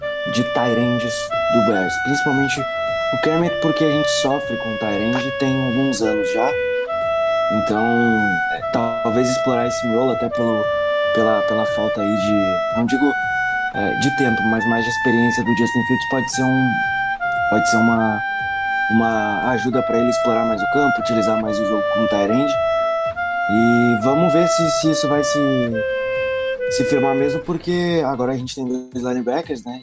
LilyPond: \new Staff \with { instrumentName = "clarinet" } { \time 4/4 \tempo 4 = 70 d''4. e''8 fis''4 e''4 | d''4 cis''2 b'4 | e''4 fis''4 e''2 | d''2 e''4 fis''4 |
g''4 a''4 ais''4 g''4 | f''4 g''2 e''4 | f''8 e''8 d''4 e''4 f''4 | e''4 d''4 c''4 b'4 | }